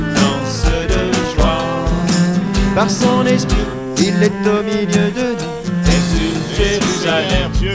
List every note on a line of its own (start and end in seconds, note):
0.00 0.27 D4
0.29 0.55 C4
0.55 0.82 A#3
0.84 1.08 A3
1.08 1.35 B3
1.35 1.88 C4
1.88 2.41 F3
2.43 2.97 G3
2.98 4.04 C3
4.04 4.29 F3
4.29 4.56 G3
4.58 4.83 A3
4.83 5.10 F3
5.11 5.63 A#3
5.63 6.16 F3
6.16 6.70 A#2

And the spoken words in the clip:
danse de joie. Par son esprit, il est au milieu de nous. Exulte Jérusalem, Dieu